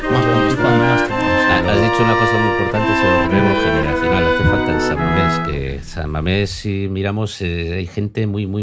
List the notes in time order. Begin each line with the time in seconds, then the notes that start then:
0.00 D#4 G4 C5 D#5
0.53 D4 F4 A#4 F5
0.81 G5
1.07 C4 D#4 C5 A5
1.64 A#3 F4 D5 A#5
2.72 C4 E4 C5 A5
3.30 G3 B4 G5
3.56 A3
3.74 C5
3.85 B3 B4 F#5
4.41 B2 D#4
4.70 A4
4.93 E3 B3 G#4 E5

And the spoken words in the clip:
Cuando, palos te cuando más te dan. Sí, lo- Has dicho una cosa muy importante, es el relevo generacional. Hace falta en San Mamés, que San Mamés, si miramos, eh, hay gente muy, muy,